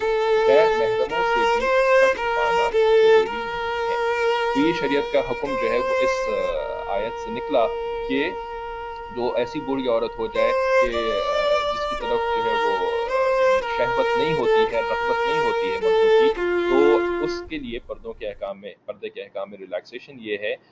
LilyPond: \new Staff \with { instrumentName = "violin" } { \time 4/4 \tempo 4 = 110 a'2 ais'4 c''4 | ais'4 a'4 ais'2~ | ais'2 c''2 | ais'1~ |
ais'2. c''4 | d''2 ais'2 | c''4 ais'4. a'8 ais'4~ | ais'4 a'4 f'2 | }